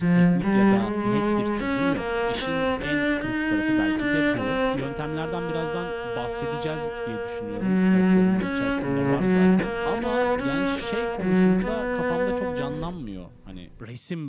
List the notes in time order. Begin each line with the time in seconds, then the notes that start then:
0.00 F3
0.43 G3
0.80 G#3
1.60 C#4
1.96 A#3
2.40 C4
2.82 D4
3.21 D#4
3.99 D4
4.37 C4
4.80 A#3
7.60 F#3
8.42 C#4
8.82 C#3
9.19 F#3
9.62 A#3
10.02 B3
10.39 C#4
10.79 A#3
11.21 F#3
11.62 B3